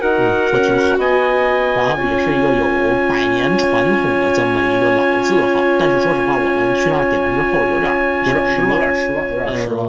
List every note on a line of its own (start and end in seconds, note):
0.00 0.51 D#4
0.00 1.94 F#4
0.00 0.97 A#4
0.00 0.98 F#5
0.52 0.97 C#4
0.97 1.94 B3
0.97 1.95 D#5
0.97 9.68 G#5
1.95 9.68 C#4
1.95 9.68 F4
1.95 9.68 C#5